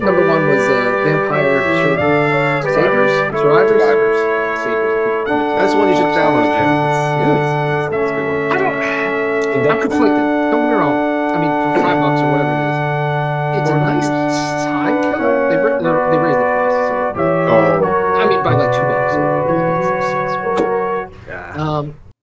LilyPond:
<<
  \new Staff \with { instrumentName = "trumpet" } { \time 4/4 \tempo 4 = 91 d''2 e''4 f''4 | d''4 cis''2. | fis''1 | e''2. fis''4~ |
fis''1~ | fis''1 | d''2 e''4 cis''4 | d''4. cis''2~ cis''8 | }
  \new Staff \with { instrumentName = "horn" } { \time 4/4 b'2 cis''4 d''8 cis''8 | b'4 a'2.~ | a'1~ | a'1~ |
a'1~ | a'2~ a'8 b'8 cis''4 | b'2 cis''4 ais'4 | b'2. ais'4 | }
  \new Staff \with { instrumentName = "trombone" } { \time 4/4 g'2. a'4 | g'4 e'2. | d'1 | cis'2. d'4~ |
d'1~ | d'2. cis'4 | fis'2 g'4 fis'4~ | fis'1 | }
  \new Staff \with { instrumentName = "tuba" } { \time 4/4 g2 fis8 e8 d4 | g4 a2. | d'2 d2 | a2. d'4~ |
d'2 d2~ | d4 d'2 ais4 | b2 e4 fis4 | b,8 cis8 d8 e8 fis2 | }
>>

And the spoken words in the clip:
number one was uh, Vampire Sur- Saviors? Survivors? Survivors. Yeah. Saviors. I keep mixing. That's up. one you should Dark download, Souls. Jim. It's Yeah. really easy. easy. It's a good one for I don't. I'm conflicted. Don't get me wrong. I mean, for five bucks or whatever it is, it's a nice time killer. They they- raised the price, so it went up. Oh. I mean, by like two bucks, so I think it's like six or whatever. yeah. Um,